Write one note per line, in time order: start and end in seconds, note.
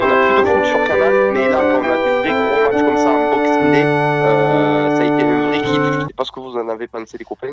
0.00 0.46 C4
0.00 0.44 E4
0.00 0.67 G4
0.00 0.44 C5
0.44 0.91 B3
0.44 0.89 D4
0.44 1.35 D5
0.70 0.90 A4
0.89 1.34 G3
0.89 2.25 G4
0.89 1.35 B4
1.34 1.56 C4
1.34 1.81 C5
1.34 1.57 E5
1.58 1.81 D4
1.58 1.80 F#5
1.81 2.03 E4
1.81 2.25 B4
1.81 2.70 G5
2.03 2.26 B3
2.25 2.48 C4
2.25 2.72 E4
2.25 6.08 A4
2.48 2.71 A3
2.70 5.64 D4
2.70 3.60 D4
2.70 6.08 F#5
3.60 4.49 D3
4.49 5.61 D4
5.63 6.08 D3
5.63 6.08 C4